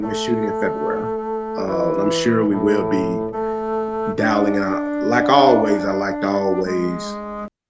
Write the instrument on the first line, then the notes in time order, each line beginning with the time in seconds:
bassoon
0.02 A3
1.66 E3
2.50 A2
3.31 A3
4.17 D4
6.65 G#3